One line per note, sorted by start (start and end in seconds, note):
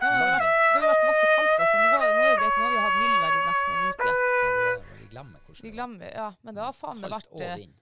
0.00 0.39 F#5
0.39 0.79 E5
0.80 1.58 D#5
1.58 1.98 E5
2.00 2.37 D#5
2.37 3.97 C#5
3.99 4.79 B4